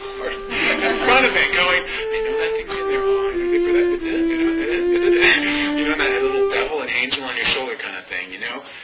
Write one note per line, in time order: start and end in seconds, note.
0.00 1.96 G4
1.96 2.63 A4
2.67 3.32 G4
3.32 3.99 F4
4.00 4.66 E4
4.66 5.33 F4
5.34 5.97 D4
5.97 6.64 G4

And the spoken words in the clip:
forth in front of it, going, I know that thing's in there. Oh, I know they put it. You know, that little devil and angel on your shoulder kind of thing, you know?